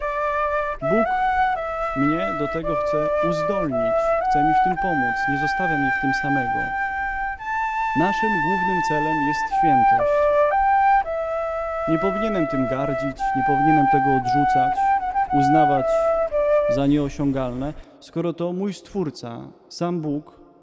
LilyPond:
\new Staff \with { instrumentName = "flute" } { \time 4/4 \tempo 4 = 114 d''4. e''8 fis''4 e''4~ | e''4 d''2 e''4 | fis''4 g''2.~ | g''2 a''2~ |
a''2 g''4 d''4 | g''4 e''2.~ | e''4 g''2 fis''4 | g''8 fis''16 g''16 fis''4 e''4 d''4 | }